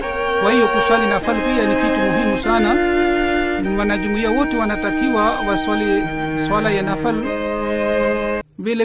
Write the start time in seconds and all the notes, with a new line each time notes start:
0.00 A#3 A#4 C#5 G5
1.21 C4 D#4 C5 G#5
2.42 D4 F4 A#4 F5
3.62 D#4 G5
6.04 D#3
7.22 G#3 C5 D#5